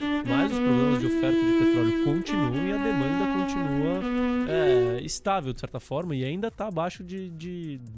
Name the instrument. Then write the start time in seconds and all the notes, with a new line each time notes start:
viola
0.00 D4
0.25 C#4
0.50 B3
1.00 E4
2.27 D4
2.52 C#4
4.00 B3
4.48 F#4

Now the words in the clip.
mas os problemas de oferta de petróleo continuam e a demanda continua é, estável, de certa forma, e ainda está abaixo de, de